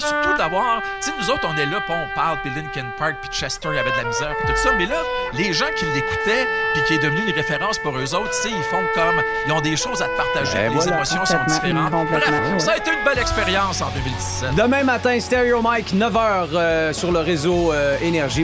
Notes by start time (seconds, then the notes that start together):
0.01 D4
0.39 G4
3.63 C5
4.02 A#4
4.29 A4
4.88 B4
5.33 A4
8.10 B4
8.50 A4
9.80 B4
10.65 A4
10.85 G4
11.08 F#4
11.70 G#4
11.90 A4
12.78 G#4
13.17 E4